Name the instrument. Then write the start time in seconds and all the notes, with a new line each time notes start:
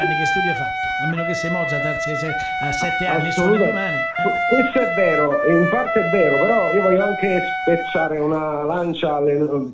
trumpet
0.00 G5
0.55 F#5
1.16 E5
2.27 F#5
3.55 E5
4.14 F5
4.72 E5
5.30 D5
5.85 E5
6.98 F#5